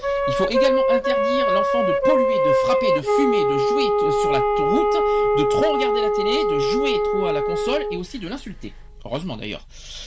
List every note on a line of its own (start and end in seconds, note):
0.00 0.50 C#5
0.52 1.01 C5
1.01 2.00 C#5
2.00 3.00 C5
3.02 8.02 G#4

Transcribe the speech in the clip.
Il faut également interdire l'enfant de polluer, de frapper, de fumer, de jouer sur la route, de trop regarder la télé, de jouer trop à la console et aussi de l'insulter. Heureusement d'ailleurs.